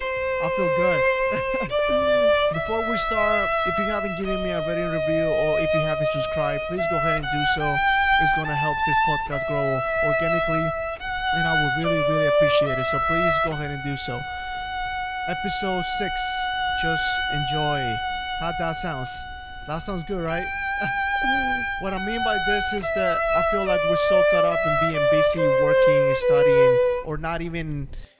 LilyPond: \new Staff \with { instrumentName = "violin" } { \time 4/4 \tempo 4 = 71 c''2 d''4 e''4~ | e''4 dis''2. | e''8 fis''8 g''4 a''4 e''4~ | e''4 fis''4 d''4 e''4 |
fis''1~ | fis''1 | g''2 fis''4 e''4 | d''4 e''8 d''8 c''4 b'4 | }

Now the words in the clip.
I feel good. Before we start, if you haven't given me a rating review or if you haven't subscribed, please go ahead and do so. It's to help this podcast grow organically and I would really, really appreciate it. So please go ahead and do so. Episode 6. Just enjoy. How that sounds? That sounds good, right? what I mean by this is that I feel like we're so caught up in being busy working, studying, or not even